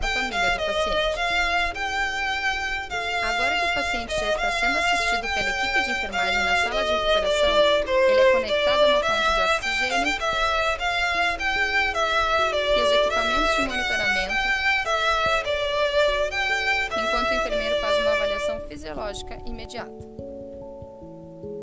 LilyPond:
\new Staff \with { instrumentName = "violin" } { \time 4/4 \tempo 4 = 103 g''8 f''8 dis''4 f''4 g''4~ | g''4 f''2 dis''8 f''8~ | f''4 g''4. f''4 dis''8~ | dis''8 d''4 c''4 d''4 e''8~ |
e''8 g''8 f''16 g''16 e''4 f''4 g''8~ | g''8 e''4 d''4 e''4 fis''8~ | fis''8 g''4 e''4 d''4. | g''4 e''4 d''2 | }